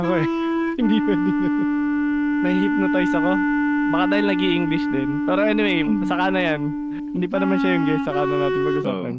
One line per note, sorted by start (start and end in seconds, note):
0.00 0.77 E4
0.77 7.31 D4
7.31 8.08 C#4
8.08 8.85 F#4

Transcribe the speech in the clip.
ako eh. Hindi pwede nga. Nahihypnotize ako. Baka dahil nag english din. Pero anyway, Mm. saka na yan. Hindi pa naman siya yung guest, saka na natin mag-usapan.